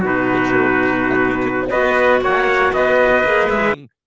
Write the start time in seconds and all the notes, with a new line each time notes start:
0.00 B2 D#4 F#4 B4
1.70 B3 F#4 B4 D#5
2.21 A#3 C#5 F#5
2.72 B3 B4 D#5
3.23 A#3 G#4
3.49 G#3 E5